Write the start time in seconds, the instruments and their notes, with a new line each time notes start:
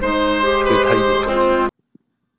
0.00 bassoon G#3, clarinet D#4, flute C5, oboe C5
0.42 clarinet G4
0.64 oboe B4
0.86 oboe C5
1.26 oboe C4, clarinet F4